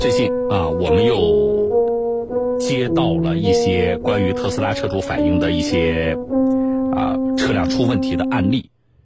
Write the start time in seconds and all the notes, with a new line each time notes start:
0.00 B3
0.86 A#3
1.16 G#3
1.70 A#3
2.30 B3
2.87 E3
3.43 A#3
4.03 B3
4.57 C#4
5.15 D4
5.70 B3
6.29 C4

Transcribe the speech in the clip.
最近啊，我们又接到了一些关于特斯拉车主反映的一些啊车辆出问题的案例